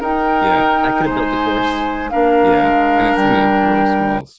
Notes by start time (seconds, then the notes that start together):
0.00 D#4 A#4 G5
1.05 G#3 C5 G#5
2.10 A#3 D4 A#4 F5
2.61 G#3
3.15 G3 G5